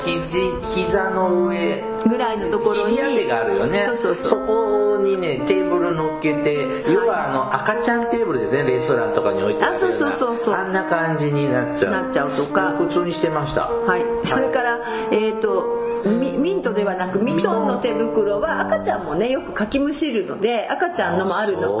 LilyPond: \new Staff \with { instrumentName = "bassoon" } { \time 4/4 \tempo 4 = 101 c'8 b8 a4 g4 a4 | ais2. c'4~ | c'4 d'4 dis'8 d'8 c'8 ais8 | gis4 ais4 dis2~ |
dis2 dis'4 d'4 | c'4 d'4 dis'4 ais4 | dis4 a4 ais4 f4 | fis4 g4 d4 g,4 | }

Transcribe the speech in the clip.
えっと肘膝の上。ぐらいのところに。肘当てがあるよね。そうそうそう。そこにねテーブル乗っけて、要はあの赤ちゃんテーブルですね。レストランとかに置いてあるような。あそうそうそうそう。あんな感じになっちゃう。なっちゃうとか。普通にしてました。はい。それから、えっ、と、ミミントではなくミトンの手袋は赤ちゃんもねよくかきむしるので赤ちゃんのもあるの。